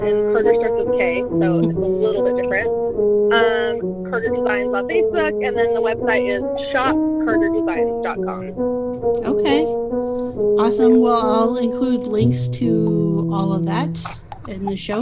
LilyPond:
\new Staff \with { instrumentName = "tuba" } { \time 4/4 \tempo 4 = 138 gis4 ais4 b4 e4 | fis4 b4 ais8. gis4 ais16~ | ais8. fis4 b4. a8 gis16~ | gis8. ais4 b4 cis'4 dis'16~ |
dis'8. e'4 ais4 fis4 b16~ | b8. ais8 gis8 ais4 b4 gis16~ | gis8. a4 b2~ b16 | b,4 e2. | }